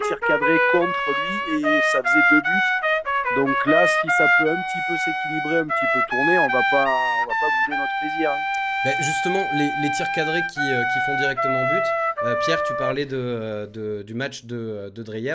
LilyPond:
\new Staff \with { instrumentName = "trumpet" } { \time 4/4 \tempo 4 = 148 gis'8 ais'8 b'4 cis''2 | dis''4 f''4 fis''4 dis''8 cis''8 | b'8 cis''8 dis''4 f''4 fis''4~ | fis''2 e''4 gis''4 |
g''4 ais''4 a''4 g''4~ | g''1~ | g''2 fis''2 | e''2 d''2 | }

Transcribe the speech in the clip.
tirs cadrés contre lui et ça faisait deux buts Donc là, si ça peut un petit peu s'équilibrer, un petit peu tourner, on va pas, on va pas bouder notre plaisir. Hein. Ben justement, les, tirs cadrés qui, euh, qui, font directement but. Euh, Pierre, tu parlais de, euh, du match de, de Dreyer.